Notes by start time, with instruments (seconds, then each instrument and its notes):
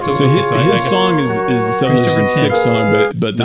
0.00 tuba C#3, trombone F4, horn G#4, trumpet C#5
0.64 tuba A#3, horn A#4
1.27 tuba F#3, trombone F#4
1.85 tuba B3, horn B4, trumpet D#5
2.48 tuba A#3, trombone G#4, trumpet F5
2.80 tuba G#3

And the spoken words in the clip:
So, So okay. his, so I, his I song is is the Civilization Six song, but but the